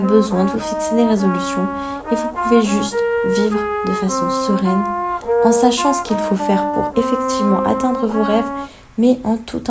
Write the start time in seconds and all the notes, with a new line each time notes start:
0.00 C4
0.34 C#4
0.58 D#4
1.17 C#4
2.04 D#4
2.35 F4
2.65 C#4
2.91 A#4
3.50 G#4
4.07 C4
4.64 F4
5.24 A#3
5.76 F4
6.09 D#4
6.36 D4
6.93 C4
8.12 C#4